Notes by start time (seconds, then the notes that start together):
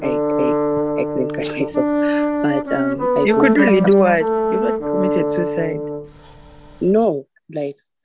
0.00 D3
1.72 D4
2.65 C#4
2.98 B3
3.27 A3
3.56 G3
4.18 A3
4.79 D3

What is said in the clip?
I, I, I couldn't catch myself, but um, I you could, could really do what? You've not committed suicide. No, like,